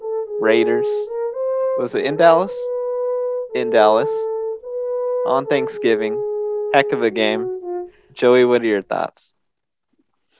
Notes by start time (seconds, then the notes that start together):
0.00 A4
0.26 G#4
1.06 A#4
1.32 C5
1.90 G#4
2.16 A#4
2.45 B4
3.49 A4
4.62 B4
5.44 A4
5.70 G#4
7.09 F#4
7.61 F4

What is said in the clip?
Raiders. Was it in Dallas? In Dallas. On Thanksgiving. Heck of a game. Joey, what are your thoughts?